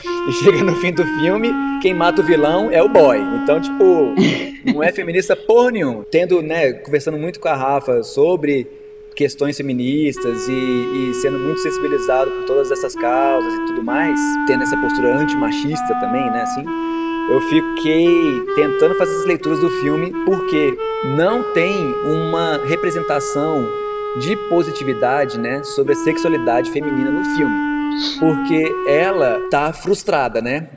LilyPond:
\new Staff \with { instrumentName = "clarinet" } { \time 4/4 \tempo 4 = 65 f'4 dis'8 cis'8 dis'4 cis'4~ | cis'4 gis'2.~ | gis'2. fis'4~ | fis'2 e'4 d'4~ |
d'4 b4 e'4. fis'8 | g'4 fis'8. e'16 fis'8 a'8 gis'4~ | gis'1 | e'4 d'4. cis'8 fis'4 | }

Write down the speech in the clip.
E chega no fim do filme, quem mata o vilão é o boy. Então, tipo, não é feminista porra nenhuma. Tendo, né, conversando muito com a Rafa sobre questões feministas e, e, sendo muito sensibilizado por todas essas causas e tudo mais, tendo essa postura antimachista também, né, assim, eu fiquei tentando fazer essas leituras do filme porque não tem uma representação de positividade né, sobre a sexualidade feminina no filme. Porque ela tá frustrada, né?